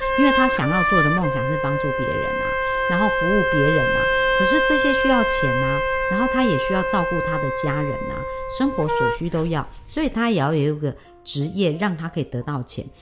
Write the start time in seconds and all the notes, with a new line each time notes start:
0.00 C5
0.61 D5
1.21 C5
8.86 A#4